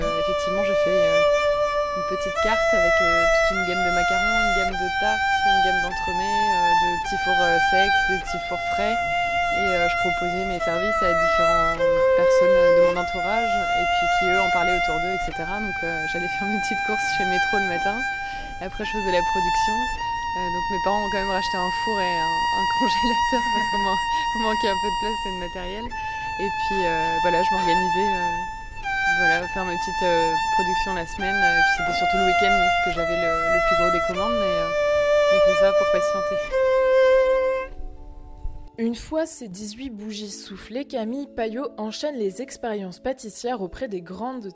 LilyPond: \new Staff \with { instrumentName = "violin" } { \time 4/4 \tempo 4 = 51 d''2 e''4 f''4 | g''4 a''4 g''4 f''4~ | f''4 e''4 c''4 f''4~ | f''4 g''2. |
a''4 ais''2.~ | ais''2 a''2~ | a''8 g''8 a''4. g''8 f''4 | e''4 d''2 c''4 | }